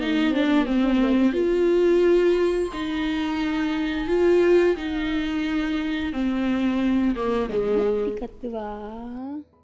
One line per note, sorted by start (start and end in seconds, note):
0.00 0.33 D#4
0.33 0.65 D4
0.65 1.32 C4
1.32 2.68 F4
2.73 4.08 D#4
4.08 4.76 F4
4.76 6.12 D#4
6.12 7.15 C4
7.15 7.49 A#3
7.49 8.18 G#3